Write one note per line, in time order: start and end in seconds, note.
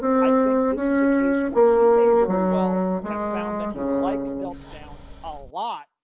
0.00 0.75 C4
0.75 1.50 C#4
1.54 2.27 A#3
2.27 3.02 F#3
3.02 3.73 G#3
3.73 4.48 C#3